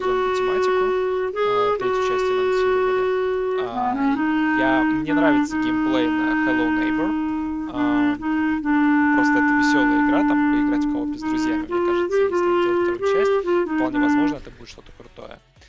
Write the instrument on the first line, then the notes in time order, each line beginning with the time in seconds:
clarinet
0.00 F#4
1.33 G#4
1.78 F#4
3.71 B3
3.94 C#4
4.15 D#4
5.05 D4
5.47 D#4
7.72 D4
8.18 D#4
8.61 D4
11.18 D#4
11.68 F4
12.09 G4
12.29 F4
12.98 G4
13.43 F4
13.65 D#4
13.89 D4